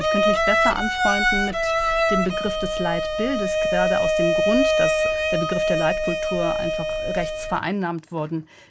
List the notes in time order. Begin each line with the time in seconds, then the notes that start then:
0.00 D#5
0.35 E5
0.76 F#5
1.52 E5
2.29 D#5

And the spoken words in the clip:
Ich könnte mich besser anfreunden mit dem Begriff des Leitbildes, gerade aus dem Grund, dass der Begriff der Leitkultur einfach rechts vereinnahmt worden